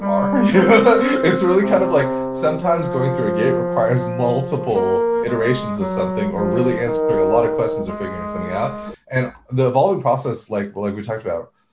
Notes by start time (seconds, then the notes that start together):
0.00 G3
0.53 C4
1.60 C3
2.60 F3
4.73 A#3
5.26 G#3
5.78 F#3
6.35 F3
6.85 D#3
7.87 G#3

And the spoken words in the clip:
are. it's really kind of like sometimes going through a gate requires multiple iterations of something or really answering a lot of questions or figuring something out. And the evolving process, like, like we talked about,